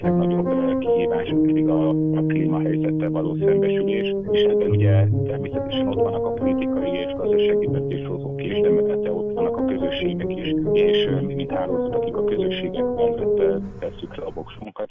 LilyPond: \new Staff \with { instrumentName = "tuba" } { \time 4/4 \tempo 4 = 141 f4 c'4 ais4 dis4~ | dis1 | g2 gis4 gis,4 | cis4 cis'8 c'8 ais4 c'4 |
cis'4 gis4 cis2 | gis2 ais8 c'8 cis'8 f8 | fis8 dis8 gis4 cis4 cis'8 b8 | ais8 gis8 fis4 b8 ais8 gis8 g8 | }